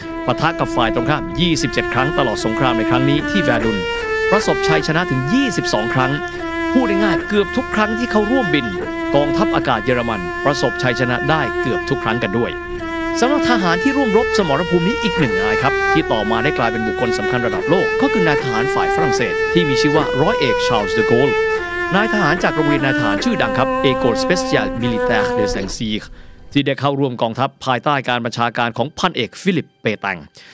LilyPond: \new Staff \with { instrumentName = "cello" } { \time 4/4 \tempo 4 = 75 e'2 f'4 e'4 | d'8 ais'8 a'8 g'8 f'2 | e'4 f'2 e'4 | f'1 |
e'4 a'4 ais'4 a'8 g'8 | fis'2 a'4 g'4 | a'4 b'4 a'4 f'4 | e'8 d'8 c'2 b4 | }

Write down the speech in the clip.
ปะทะกับฝ่ายตรงข้าม 27 ครั้งตลอดสงครามในครั้งนี้ที่แวร์ดุน ประสบชัยชนะถึง 22 ครั้ง พูดง่ายๆเกือบทุกครั้งที่เขาร่วมบินกองทัพอากาศเยอรมัน ประสบชัยชนะได้เกือบทุกครั้งกันด้วยสำหรับทหารที่ร่วมรบสมรภูมินี้อีกหนึ่งนายครับ ที่ต่อมาได้กลายเป็นบุคคลสำคัญระดับโลก ก็คือนายทหารฝ่ายฝรั่งเศส ที่มีชื่อว่าร้อยเอกชาลส์เดโกล นายทหารจากโรงเรียนนายทหารชื่อดังครับ École Spéciale Militaire de Saint-Cyr ที่ได้เข้าร่วมกองทัพภายใต้การบัญชาการของพันเอกฟิลิปเปตัง